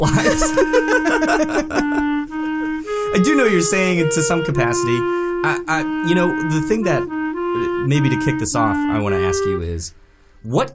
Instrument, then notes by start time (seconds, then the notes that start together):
clarinet
0.00 D#4
1.70 D4
2.27 D#4
2.84 G#4
3.95 A#4
4.52 F4
5.64 D#4
6.79 F4
7.06 D#4
7.33 F4
7.89 D#4
8.51 D4
9.04 G4